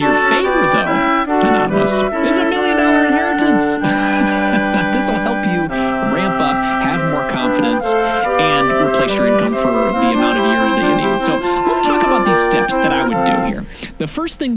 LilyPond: <<
  \new Staff \with { instrumentName = "flute" } { \time 4/4 \tempo 4 = 142 a''4 g''2 fis''4 | e''2 fis''2~ | fis''4 g''2.~ | g''4. e''2~ e''8~ |
e''2 f''16 g''16 f''4.~ | f''8 e''4 d''4 e''4 f''8 | g''2. a''4~ | a''4 g''2 f''4 | }
  \new Staff \with { instrumentName = "oboe" } { \time 4/4 a'4 d''4 e''4 a'4 | b'4 a'2.~ | a'4 b'2.~ | b'4. g'2~ g'8~ |
g'2~ g'8 c''4 d''8~ | d''4 c''8 b'4 c''4.~ | c''1 | d''2 c''8 ais'8 a'4 | }
  \new Staff \with { instrumentName = "clarinet" } { \time 4/4 fis'2 e'4 fis'4 | g'8 fis'8 e'4 d'2~ | d'1~ | d'4. c'2~ c'8~ |
c'4. d'4 a'4 g'8~ | g'2.~ g'8 e'8 | f'8 g'8 e'8 f'8 g'8 e'8 f'4~ | f'2 e'4 c'4 | }
  \new Staff \with { instrumentName = "bassoon" } { \time 4/4 d'8 cis'8 b4 cis'4 d'4 | g4 cis'4 d'2 | d4 g2.~ | g4. c2~ c8~ |
c8 c'4 b4 a4 b8~ | b8 c'4 g4 c'8 b8 c'8 | d'8 e'8 c'8 d'8 e'8 c'8 f'8 e'8 | d'8 c'8 ais4 c'4 f4 | }
>>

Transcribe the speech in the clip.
your favor though, anonymous, is a million dollar inheritance. this will help you ramp up, have more confidence and replace your income for the amount of years that you need. So, let's talk about these steps that I would do here. The first thing